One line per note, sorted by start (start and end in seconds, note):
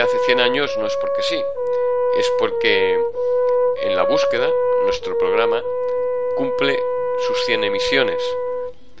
0.00 0.62 B4
0.64 1.55 C#5
1.55 2.49 B4
2.49 3.11 A#4
3.13 3.76 B4
3.76 4.35 C#5
4.35 4.97 B4
5.01 5.61 A#4
5.61 8.74 B4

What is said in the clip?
hace 100 años, no es porque sí, es porque en la búsqueda nuestro programa cumple sus 100 emisiones.